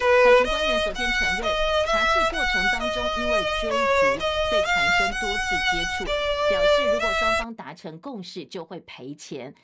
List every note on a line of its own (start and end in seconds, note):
0.00 0.44 B4
0.44 0.91 D#5
0.95 1.41 F#5
1.42 1.86 D#5
1.86 2.32 E5
2.33 2.79 F#5
2.79 3.70 D#5
3.70 4.17 C#5
4.20 4.65 D#5
4.65 5.11 F5
5.11 6.04 F#5
6.07 6.99 D5
6.99 7.44 E5